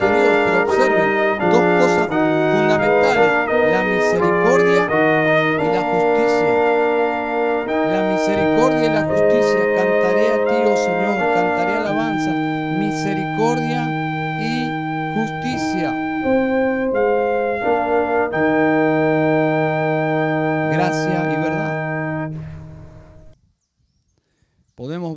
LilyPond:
<<
  \new Staff \with { instrumentName = "trumpet" } { \time 4/4 \tempo 4 = 86 f''4 dis''4 f''4 fis''4 | f''4 dis''4 d''4 dis''4 | f''2. g''4~ | g''4 dis''2 f''4~ |
f''4 g''2.~ | g''1~ | g''16 f''2 g''4.~ g''16~ | g''1 | }
  \new Staff \with { instrumentName = "horn" } { \time 4/4 ais'2 gis'4 fis'4 | b'8 ais'4 gis'4. ais'4~ | ais'1~ | ais'4 c''2. |
ais'1~ | ais'2.~ ais'16 c''8.~ | c''4~ c''16 ais'2~ ais'8.~ | ais'1 | }
  \new Staff \with { instrumentName = "trombone" } { \time 4/4 d'4 dis'4 d'4 dis'4~ | dis'8 d'8 dis'4 f'8 gis'8 fis'8 dis'8 | d'2. dis'4~ | dis'1 |
d'4 dis'2.~ | dis'1~ | dis'4~ dis'16 d'4 dis'4.~ dis'16~ | dis'1 | }
  \new Staff \with { instrumentName = "tuba" } { \time 4/4 gis4 g4 f4 dis4 | gis8 ais8 b4 f4 dis4 | ais2. dis'4 | dis4 gis2. |
ais4 dis2.~ | dis2~ dis16 dis'4 c'8.~ | c'16 gis4 ais4 dis4.~ dis16~ | dis1 | }
>>